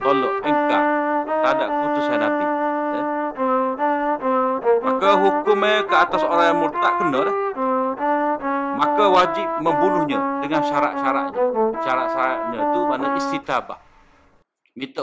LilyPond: \new Staff \with { instrumentName = "trombone" } { \time 4/4 \tempo 4 = 143 g'4 d'2 dis'4 | d'1 | c'4 d'4 c'4 ais8 c'8 | d'4 g'4 f'8 dis'8 d'4 |
f'4 g'4 c'4 d'4 | cis'4 d'4 e'4 d'4 | cis'4 d'4 cis'4 b8 a8 | e'2 d'4 cis'4 | }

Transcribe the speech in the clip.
Tolak, engkar terhadap keputusan Nabi. Ya? Maka hukumnya ke atas orang yang murtad kena dah. Maka wajib membunuhnya dengan syarat-syaratnya. Syarat-syaratnya tu mana istitabah. Minta